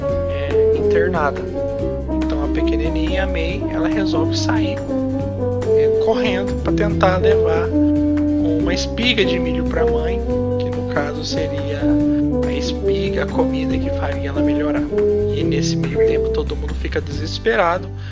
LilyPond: \new Staff \with { instrumentName = "tuba" } { \time 4/4 \tempo 4 = 117 cis'4 a8 gis8 fis4 cis'4 | dis'4 e'8 dis'8 cis'4 dis'4 | e'8 dis'8 cis'8 c'8 cis'8 b8 a4 | b4 e4 a4 d'4~ |
d'4 cis'4 b4 ais4 | b2 cis'4 d'4 | b4 g4 c'4 cis'4 | d'4 gis4 e4 a4 | }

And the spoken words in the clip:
é, internada. Então a pequenininha, a May, ela resolve sair correndo para tentar levar uma espiga de milho para a mãe, que no caso seria a espiga, a comida que faria ela melhorar. E nesse meio tempo todo mundo fica desesperado